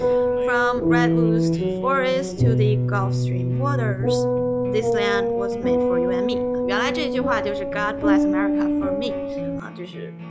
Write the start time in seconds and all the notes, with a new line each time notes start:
0.00 B3
0.81 E3
1.58 F#3
2.39 B2
4.03 B3
4.82 A#3
5.63 B3
7.20 C#4
8.01 D4
8.80 C#4